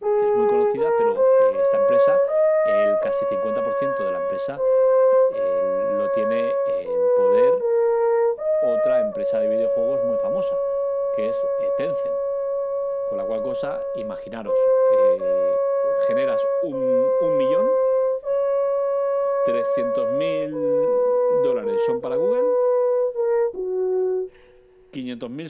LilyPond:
\new Staff \with { instrumentName = "horn" } { \time 4/4 \tempo 4 = 79 gis'4 ais'8 c''8 cis''4 dis''4 | cis''2 c''4 cis''4~ | cis''4 b'4 ais'4 dis''4 | cis''1~ |
cis''2. c''4 | cis''2 c''2 | cis''2. b'4~ | b'8 ais'8 b'4. ais'8 fis'4 | }